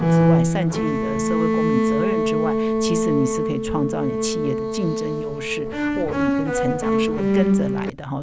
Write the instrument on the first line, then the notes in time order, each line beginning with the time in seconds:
double bass
0.00 E3
0.74 A3
5.72 D4
6.11 C#4
6.46 B3
6.81 A3
7.17 G3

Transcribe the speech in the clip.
之外，善尽你的社会公民责任之外，其实你是可以创造你企业的竞争优势、获利跟成长是会跟着来的哈。